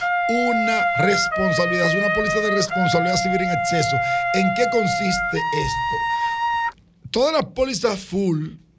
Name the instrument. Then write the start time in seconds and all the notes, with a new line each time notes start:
trumpet
0.00 F5
1.31 D#5
2.70 F5
5.35 A#5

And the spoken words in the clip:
una responsabilidad, es una póliza de responsabilidad civil en exceso. ¿En qué consiste esto? Todas las pólizas full,